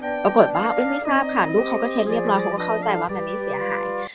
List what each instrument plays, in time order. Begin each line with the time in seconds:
0.00 tuba B3, trombone D4, horn D5, trumpet G5
0.54 trumpet F5
1.03 tuba C4, trombone D#4, trumpet D#5
1.54 trombone G4, horn C5
2.05 tuba F3, trombone G#4, trumpet D5
2.55 trombone D4, horn B4, trumpet D#5
2.82 horn A4, trumpet F5
3.06 tuba G3, trombone G4, horn B4, trumpet D5
3.58 trombone F4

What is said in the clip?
ปรากฏว่า อุ้มไม่ทราบค่ะ ลูกเขาก็เช็ดเรียบร้อย เขาก็เข้าใจว่ามันไม่เสียหาย